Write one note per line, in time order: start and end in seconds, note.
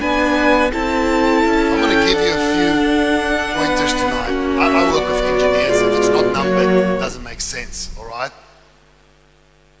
0.00 0.72 B3
0.00 0.71 D4
0.00 0.71 B4
0.00 0.71 G#5
0.71 1.44 C4
0.71 2.11 E4
0.71 3.54 A4
0.71 1.75 A5
1.45 2.15 C#4
1.75 2.11 G5
2.11 4.23 D4
2.11 3.56 D4
2.11 4.60 F#5
3.54 4.24 B3
3.54 4.24 B4
4.24 4.94 A#3
4.24 4.94 C#4
4.24 5.67 F#4
4.60 4.94 E5
4.94 5.65 F#3
4.94 5.63 B3
4.94 6.35 D5
5.63 6.33 B2
5.63 6.37 G#3
5.63 6.38 F4
6.33 7.04 F#3
6.33 7.08 A#3
6.33 7.10 C#5
6.40 7.11 F#4